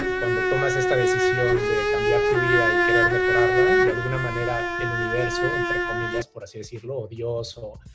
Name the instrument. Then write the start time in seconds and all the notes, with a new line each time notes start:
cello
0.00 F#4
1.57 G#4
2.34 F4
3.10 F#4
3.89 F4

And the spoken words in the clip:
cuando tomas esta decisión de cambiar tu vida y querer mejorarla, de alguna manera el universo, entre comillas, por así decirlo, o Dios, o